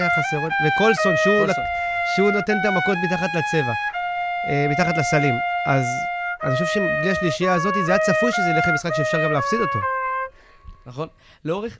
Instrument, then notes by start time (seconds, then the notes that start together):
trumpet
0.00 F5
0.23 G5
0.36 G#5
0.49 G5
0.97 D#5
1.47 F5
2.48 F#5
2.93 G#5
3.93 F5
6.40 D#5
7.40 C#5
7.87 D#5
8.32 F5
8.88 D#5
9.36 C#5
9.82 C5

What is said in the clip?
היה חסר עוד? וקולסון, שהוא. לק... שהוא נותן את המכות מתחת לצבע, אה, מתחת לסלים. אז אני חושב שבלי השלישייה הזאת, זה היה צפוי שזה ילך למשחק שאפשר גם להפסיד אותו. נכון. לאורך,